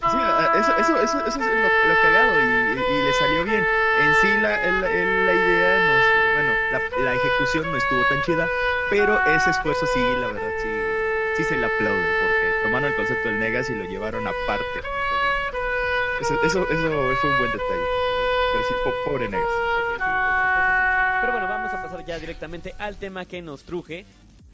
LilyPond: \new Staff \with { instrumentName = "oboe" } { \time 4/4 \tempo 4 = 87 e'2 a'2 | b'4 a'4. gis'8 a'4~ | a'2 b'4 cis''4 | b'4 fis'4 b'4 a'4~ |
a'1~ | a'8 b'4 cis''4 b'4 ais'8 | b'8 cis''4 b'2~ b'8 | ais'4 fis'2. | }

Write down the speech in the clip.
sí, eso, eso, eso, eso es lo, lo cagado y, y- y le salió bien. En sí la, el- la idea no, es- bueno, la, la ejecución no estuvo tan chida, pero ese esfuerzo sí, la verdad, sí, sí se le aplaude, porque tomaron el concepto del Negas y lo llevaron aparte. Pues sí, Eso, eso, eso fue un buen detalle, pero... pero sí, po- pobre Negas. Ok, sí, hasta eso sí. Pero bueno, vamos a pasar ya directamente al tema que nos truje.